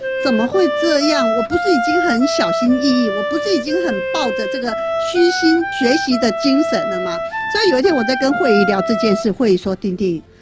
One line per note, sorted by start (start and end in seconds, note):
0.00 0.49 C5
0.50 0.99 D5
0.99 1.48 E5
1.49 2.19 F5
2.19 2.67 E5
2.67 3.65 D5
3.66 4.64 C5
4.65 5.14 E5
5.14 5.59 F#5
5.59 6.08 G5
6.10 7.30 E5
7.30 7.79 A5
7.82 8.29 G5
8.29 8.76 F5
8.76 9.25 E5